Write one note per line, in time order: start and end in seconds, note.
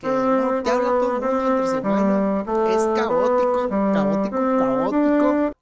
0.03 0.63 C4
0.63 1.21 B3
1.21 1.82 C4
1.83 2.44 G3
2.45 3.07 A3
3.07 3.68 B3
3.69 4.30 G3
4.30 4.90 C4
4.90 5.51 D4